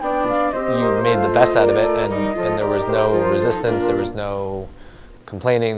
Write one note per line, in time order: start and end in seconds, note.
0.00 0.53 B3
0.00 0.54 D4
0.00 0.52 D5
0.00 0.26 G5
0.29 0.50 F5
0.50 0.80 C4
0.50 1.06 G4
0.50 1.56 C5
0.50 1.02 D#5
0.80 1.04 A#3
1.03 1.55 A3
1.03 2.09 F4
1.03 1.29 F5
1.31 1.56 D#5
1.55 1.80 A#3
1.55 2.35 A#4
1.55 2.08 D5
1.81 2.07 A3
2.09 2.34 G3
2.09 2.34 D#4
2.09 2.59 D#5
2.34 2.60 F3
2.34 2.59 F4
2.34 2.59 A4
2.59 3.12 D#3
2.59 3.11 G4
2.59 3.37 A#4
2.59 2.85 D5
2.87 3.64 C5
3.11 3.64 F3
3.11 3.50 F4
3.39 3.65 A4
3.51 3.64 D#4
3.64 4.17 A#2
3.64 4.17 D4
3.64 4.16 F4
3.64 4.15 A#4